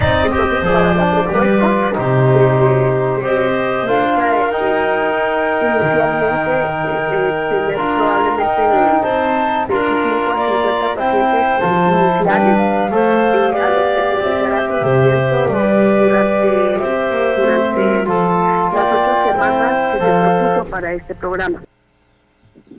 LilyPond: <<
  \new Staff \with { instrumentName = "flute" } { \time 4/4 \tempo 4 = 93 dis''4 d''2 c''4~ | c''4 dis''4 f''4 g''4~ | g''1 | ais''4 g''4 a''4 ais''4~ |
ais''4 g''4 a''4 g''8 f''8~ | f''2 e''2 | d''2 e''2 | a''4 g''2 f''4 | }
  \new Staff \with { instrumentName = "clarinet" } { \time 4/4 d''8 c''4. b'4 g'4~ | g'4 c''4. ais'4.~ | ais'1~ | ais'2 c''4 ais'4 |
d''4 c''2 b'4 | c''4 d''4. c''16 b'16 c''4 | b'2 c''4. ais'8 | a'4 d''4 c''2 | }
  \new Staff \with { instrumentName = "trombone" } { \time 4/4 dis'8 g'8 gis'8 d'8 g'8 f'8 dis'4~ | dis'4 g'4 f'4 dis'4~ | dis'1 | f'4 dis'2 f'4~ |
f'4 e'4 f'8 e'8 d'4 | a'4 g'2.~ | g'2. c'4 | f'2 e'4 a'4 | }
  \new Staff \with { instrumentName = "double bass" } { \time 4/4 c'4 f4 g4 c4~ | c4 c'4 d'4 dis'4~ | dis'4 dis2. | d'4 dis'8 d'8 c'4 d'4 |
ais4 c'4 f4 g4 | a4 b4 c'4 c4 | g2 c'8 ais8 a8 g8 | f4 ais4 c'4 f4 | }
>>